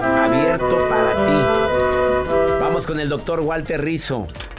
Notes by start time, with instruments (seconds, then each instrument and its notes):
0.00 bassoon C4, clarinet E4, oboe G4, flute E5
0.31 oboe A4
0.56 bassoon B3, clarinet F#4, oboe B4, flute D#5
0.89 bassoon A3
1.13 bassoon G3, clarinet G4, flute E5
1.46 bassoon A3
1.67 bassoon B3, clarinet F#4, flute D#5
2.25 bassoon E3, clarinet G4, flute E5